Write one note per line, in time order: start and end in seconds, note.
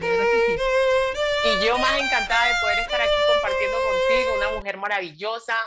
0.01 0.56 A#4
0.56 1.14 C5
1.14 1.72 D5
1.74 1.99 D#5
1.99 2.28 G5
2.29 2.87 F5
2.89 3.45 D5
3.45 4.60 C5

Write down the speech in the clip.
de verdad que sí. Y yo más encantada de poder estar aquí compartiendo contigo, una mujer maravillosa.